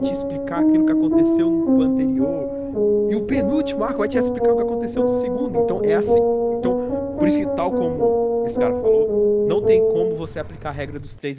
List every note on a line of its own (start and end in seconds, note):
0.00 0.55 C#4
0.55 1.10 D#4
1.11 1.66 E4
1.66 2.18 C4
2.18 2.73 C#4
2.74 3.29 G#3
3.32 4.13 C#4
4.13 4.39 B3
4.39 4.94 A#3
4.95 5.50 B3
5.53 5.77 A#3
5.77 6.05 G#3
6.07 6.62 A#3
6.62 6.89 B3
6.89 7.16 C#4
7.17 7.43 D4
7.43 7.70 C#4
7.70 7.98 B3
7.98 8.53 A#3
8.55 8.82 B3
8.82 9.07 A3
9.07 9.62 G#3
9.63 10.18 A3